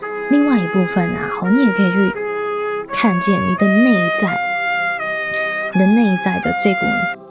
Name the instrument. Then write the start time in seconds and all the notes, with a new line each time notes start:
trumpet
0.02 G#4
1.43 A#4
2.15 G#4
2.89 C#5
3.57 D#5
4.28 F5
4.99 D#5
5.72 G#5
6.43 F5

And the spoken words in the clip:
另外一部分啊，好，你也可以去看见你的内在，你的内在的这股